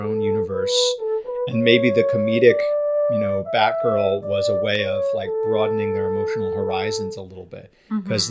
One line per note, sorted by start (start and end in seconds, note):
0.00 0.50 A4
0.51 0.98 B4
0.98 1.23 A4
1.25 1.50 B4
1.50 2.46 C#5
2.46 3.45 D5
3.45 4.20 E5
4.22 4.72 D5
4.76 5.23 C#5
5.23 7.23 A4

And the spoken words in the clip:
own universe and maybe the comedic you know batgirl was a way of like broadening their emotional horizons a little bit because